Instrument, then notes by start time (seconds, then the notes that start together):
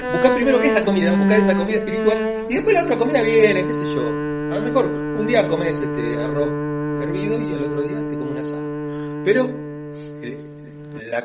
cello
0.00 B3
0.41 A3
0.87 G3
1.67 A3
2.55 D3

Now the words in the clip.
buscar primero esa comida, buscar esa comida espiritual, y después la otra comida viene, qué sé yo. A lo mejor un día comes este arroz hervido y al otro día te comes un asado. Pero la